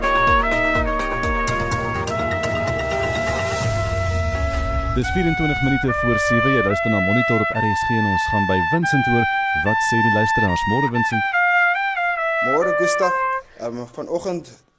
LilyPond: \new Staff \with { instrumentName = "trumpet" } { \time 4/4 \tempo 4 = 143 cis''4 e''4 cis''2~ | cis''4 e''2.~ | e''1 | fis''2 d''2 |
e''2 a''2~ | a''4 g''2 a''4~ | a''4 ais''4 a''8 g''8 f''4 | g''8 f''8 e''4 d''4 c''4 | }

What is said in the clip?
Dis 24 minute voor 7. Jy luister na Monitor op RSG en ons gaan by Vincent hoor. Wat sê die luisteraars? Môre Vincent. Môre Gustaf. Ehm um, vanoggend